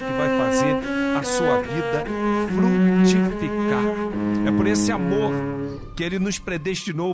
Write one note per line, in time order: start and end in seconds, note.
0.00 0.82 C4
0.83 1.23 C#4
1.23 1.64 B3
1.64 2.05 A#3
2.07 2.48 G#3
2.48 3.30 F#3
3.30 4.12 G#3
4.13 4.94 G#2
4.94 5.76 C#3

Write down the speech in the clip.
que vai fazer a sua vida frutificar. É por esse amor que ele nos predestinou